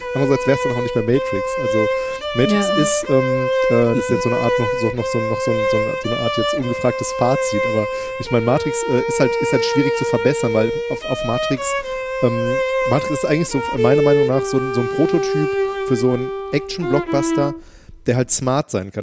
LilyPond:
\new Staff \with { instrumentName = "violin" } { \time 4/4 \tempo 4 = 109 b'2 c''2 | d''4. c''4. b'4~ | b'4 c''2 d''4 | c''2. ais'4~ |
ais'1 | dis''4 cis''8 c''2~ c''8~ | c''8 ais'8 a'4 g'2~ | g'2~ g'8 f'8 e'4 | }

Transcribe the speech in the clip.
Andererseits wäre es dann auch nicht mehr Matrix. Also Matrix ja. ist, ähm, äh, das ist jetzt so eine Art noch so noch so noch so, ein, so, eine, so eine Art jetzt ungefragtes Fazit. Aber ich meine, Matrix äh, ist halt ist halt schwierig zu verbessern, weil auf, auf Matrix ähm, Matrix ist eigentlich so meiner Meinung nach so, so ein Prototyp für so ein Action-Blockbuster, der halt smart sein kann.